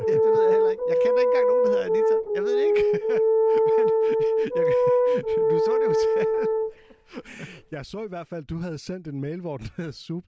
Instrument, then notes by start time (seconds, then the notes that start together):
horn
0.00 A4
0.78 B4
1.85 A4
2.25 G#4
3.00 A4
4.50 B4
5.23 A4